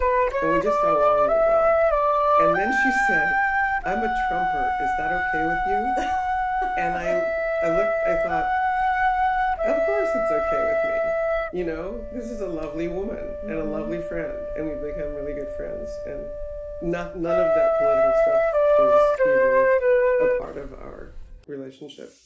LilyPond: \new Staff \with { instrumentName = "flute" } { \time 4/4 \tempo 4 = 94 b'8 cis''8 d''4 e''4 d''4 | g''2 fis''2~ | fis''2. e''4~ | e''4 fis''2 e''4~ |
e''2 d''2~ | d''1~ | d''2. e''4~ | e''4 d''4 c''4 b'4 | }